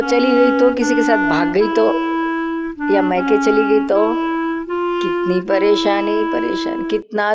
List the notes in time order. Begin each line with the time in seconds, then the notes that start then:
0.00 C#4
0.78 D4
1.57 E4
2.75 D4
3.13 C#4
3.91 E4
4.65 F4
5.45 E4